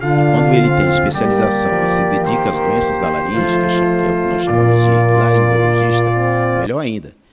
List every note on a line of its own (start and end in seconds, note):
0.00 1.12 D3
0.00 0.58 D4
0.00 1.12 F4
0.00 1.11 F5
0.59 1.12 C4
1.12 1.68 G3
1.12 3.35 A#3
1.12 3.32 G4
1.12 2.25 D5
1.70 2.25 F3
2.25 3.36 D#3
2.25 4.46 C5
3.32 4.48 F3
3.32 6.66 F4
3.38 4.47 A3
4.46 6.66 A#2
4.46 6.13 A#3
4.46 6.66 D5
6.13 6.66 C4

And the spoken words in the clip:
E quando ele tem especialização e se dedica às doenças da laringe, que é o que nós chamamos de laringologista, melhor ainda,